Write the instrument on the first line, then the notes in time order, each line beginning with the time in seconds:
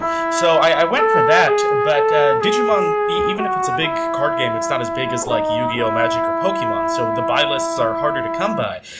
trombone
0.00 E4
0.97 A4
1.45 G#4
1.93 A4
2.40 G#4
3.38 F#4
3.82 E4
5.29 D#4
5.76 E4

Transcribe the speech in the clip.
So I, I went for that, but uh, Digimon, e- even if it's a big card game, it's not as big as like Yu-Gi-Oh, Magic, or Pokemon. So the buy lists are harder to come by.